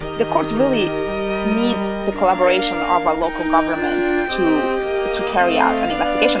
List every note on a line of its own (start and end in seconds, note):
0.00 1.06 D#3
0.00 2.12 G4
0.00 4.27 A#4
0.00 2.15 D#5
1.06 2.13 G3
2.12 3.21 A#3
2.12 3.19 D4
2.12 3.23 F5
3.22 3.73 D#4
3.22 3.76 D#4
3.22 5.38 G5
3.73 4.26 D4
3.73 4.29 F4
4.27 4.80 C4
4.27 5.37 G4
4.27 5.87 D#5
4.81 5.35 A#3
5.35 5.88 A3
5.35 5.90 C4
5.35 6.40 F5
5.90 6.40 B3
5.90 6.40 D4
5.90 6.40 D5